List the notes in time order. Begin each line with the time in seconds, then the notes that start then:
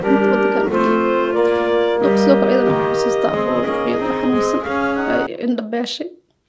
0.00 G3 D4 G4 A#4
0.69 A3 C4 F4 C5
1.33 A#3 D5
1.99 G3 G4 D#5
2.68 D#3
3.31 G#3 C4 G#4
3.65 A#3 C#4
3.98 C4 D#4
4.32 G#3 C4
4.62 C#4 F5
4.95 D#4 F#5